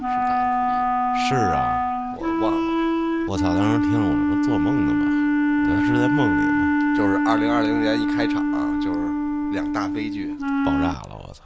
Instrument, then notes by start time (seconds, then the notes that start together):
clarinet
0.00 B3
2.20 E4
3.32 D4
10.38 C#4